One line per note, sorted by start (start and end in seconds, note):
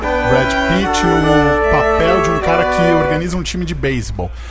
0.00 0.42 B3
0.00 0.42 D4
0.00 0.83 B4
0.00 0.79 G5
0.42 0.82 C#4
0.42 0.81 E4
0.79 1.61 D4
0.79 1.01 F#4
0.79 1.22 A4
0.79 1.59 F#5
1.01 1.21 G4
1.21 2.01 A4
1.21 2.02 D5
1.61 2.41 A3
1.61 2.41 E5
2.02 2.41 G4
2.02 2.42 C#5
2.41 3.22 B3
2.41 3.21 F#4
2.41 3.25 B4
2.41 3.21 D5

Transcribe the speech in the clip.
Brad Pitt no papel de um cara que organiza um time de beisebol.